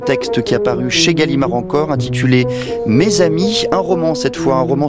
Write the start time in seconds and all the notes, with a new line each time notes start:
0.01 B3
0.26 A#3
0.46 G#3
0.71 F#3
0.93 E3
1.44 F#3
1.95 B2
2.40 B3
2.67 A#3
2.91 G#3
3.40 A#3
3.88 B3
4.35 E3